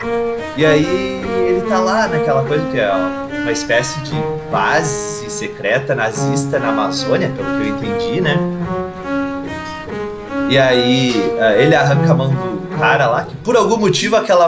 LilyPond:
\new Staff \with { instrumentName = "double bass" } { \time 4/4 \tempo 4 = 146 ais4 dis'8 cis'8 c'4 ais4 | a4 ais4 c'4 cis'4 | d'4 dis'4 dis4 gis4~ | gis2. cis4 |
cis'4 c'4 cis'4 ais4 | f4 fis4 cis'4 dis'4 | gis4 cis'4 b4 ais4 | b4 e4 fis4 dis4 | }